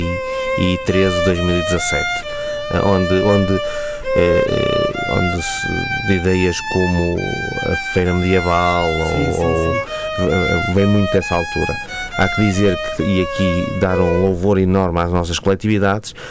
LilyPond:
\new Staff \with { instrumentName = "violin" } { \time 4/4 \tempo 4 = 134 c''2 d''4 dis''4 | f''4 d''2.~ | d''4 c''4 d''4 f''4 | g''2 a''2 |
g''2 f''2~ | f''4 cis''4 dis''4 f''4 | dis''4 gis''4. fis''8 f''4 | dis''4 cis''2 b'4 | }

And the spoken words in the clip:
2013-2017, onde, onde eh, eh, onde se, de ideias como a feira medieval sim, ou, sim, ou vem muito dessa altura. Há que dizer que, e aqui dar um louvor enorme às nossas coletividades,